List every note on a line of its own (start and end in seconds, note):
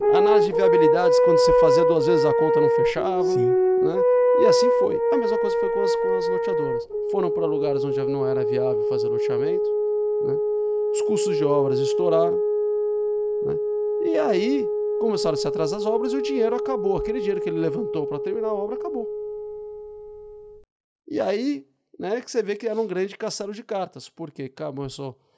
0.00 0.50 G#4
0.52 0.99 A#4
0.99 1.97 B4
1.97 2.95 A#4
2.96 3.93 F#4
3.93 4.90 B4
4.90 6.86 A#4
6.90 20.64 G#4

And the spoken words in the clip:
Análise de viabilidades, quando você fazia duas vezes a conta não fechava. Sim. Né? E assim foi. A mesma coisa foi com as, com as loteadoras. Foram para lugares onde não era viável fazer loteamento, né? os custos de obras estouraram, né? e aí começaram a se atrasar as obras e o dinheiro acabou. Aquele dinheiro que ele levantou para terminar a obra acabou. E aí né, que você vê que era um grande castelo de cartas, porque começou